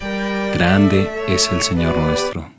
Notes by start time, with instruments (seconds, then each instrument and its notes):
0.00 cello G3, viola A#4, violin D5 G5
0.59 cello A3, viola A4, violin E5
1.17 violin C#5
1.73 cello B3, viola F#4, violin B4 D5
2.03 viola G4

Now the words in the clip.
Grande es el Señor nuestro